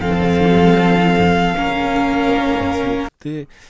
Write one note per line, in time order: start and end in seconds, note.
0.00 1.54 F3
0.00 1.55 C4
0.00 1.55 A4
0.00 3.08 F5
1.55 3.09 A#3
1.55 3.09 C#4
1.55 3.09 A#4